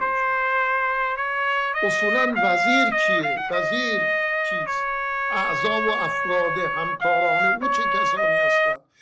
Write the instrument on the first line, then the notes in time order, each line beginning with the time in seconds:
trumpet
0.00 C5
1.16 C#5
1.73 D#5
2.35 F5
2.91 D#5
3.22 F5
3.37 F#5
3.52 D#5
4.66 C#5
7.00 F5
7.61 C#5
8.16 D#5